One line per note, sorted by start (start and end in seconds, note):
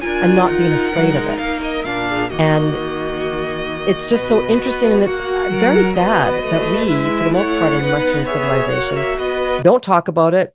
0.00 0.46 D4
0.00 0.92 F4
0.00 2.07 A#4
0.00 0.45 G#5
0.45 0.92 D#4
0.45 1.37 F#5
0.92 1.15 F#3
0.92 1.84 D#4
1.15 1.38 G#3
1.37 1.84 A#3
1.37 1.60 F5
1.62 1.84 D#5
1.84 2.30 A#2
1.84 2.30 D4
1.84 2.29 F5
2.07 2.29 G#4
2.29 4.13 D#3
2.29 4.14 A#3
2.29 4.11 F#4
2.29 5.04 D#5
4.11 4.58 B2
4.11 6.90 F#4
4.11 5.02 B4
4.58 5.04 B3
5.04 5.49 A#3
5.04 5.50 F#4
5.04 5.93 F#5
5.50 5.96 F#3
5.50 5.96 A#4
5.93 6.42 B3
5.93 7.34 B4
5.93 6.85 D#5
6.42 6.87 A3
6.87 7.33 G#3
6.87 7.82 E4
6.87 7.33 E5
7.33 7.79 A3
7.33 7.80 C#5
7.33 8.25 F#5
7.80 8.73 B3
7.80 8.27 D#4
7.80 8.25 B4
8.25 8.72 G#4
8.25 9.16 C#5
8.25 8.69 E5
8.69 9.18 A#3
8.69 9.62 F#4
8.69 8.92 F#5
8.95 9.18 E5
9.18 9.62 B3
9.18 9.62 B4
9.18 9.62 D#5